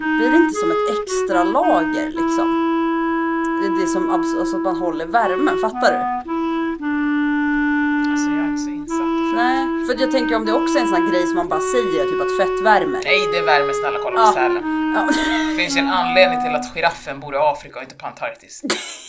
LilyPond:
\new Staff \with { instrumentName = "clarinet" } { \time 4/4 \tempo 4 = 115 dis'4 gis'4 fis'8 e'8 dis'4 | e'1~ | e'2 fis'4 b4 | e'4 d'2.~ |
d'4 e'2 dis'4 | e'2 fis'2~ | fis'4 gis'2 fis'8 f'8 | dis'2 cis'8 b4. | }